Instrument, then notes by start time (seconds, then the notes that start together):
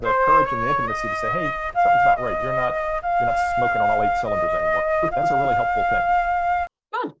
flute
0.03 C5
0.45 C#5
0.87 D#5
1.74 F5
2.16 D#5
3.02 F5
4.25 D#5
5.10 F5